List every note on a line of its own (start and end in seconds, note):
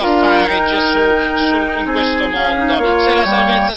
0.00 0.48 D4
0.00 0.47 F4
0.00 1.86 A#4
0.00 0.47 F5
0.47 0.93 D#4
0.47 2.34 D#4
0.47 1.85 G5
0.93 1.39 D#3
1.39 1.85 D#4
1.85 2.31 C4
1.85 2.78 G#4
1.85 2.32 G#5
2.34 2.77 C#4
2.34 2.57 C#4
2.34 3.24 F5
2.57 2.81 D#4
2.77 3.24 A#3
2.77 3.26 F4
2.77 3.71 C#5
3.24 3.70 G3
3.24 3.71 A#3
3.24 3.71 G5